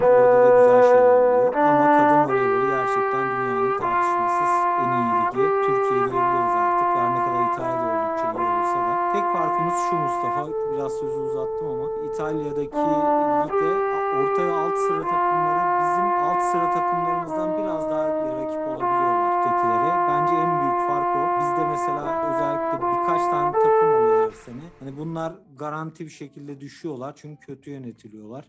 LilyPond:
\new Staff \with { instrumentName = "trombone" } { \time 4/4 \tempo 4 = 79 b2 d'4 g'4~ | g'4 f'2 g'4 | f'2 e'4 f'4~ | f'4.~ f'16 a'2~ a'16~ |
a'8. d'4 g'2 f'16~ | f'2~ f'8. dis'4~ dis'16~ | dis'8. f'2.~ f'16~ | f'4 e'4 f'4 a'4 | }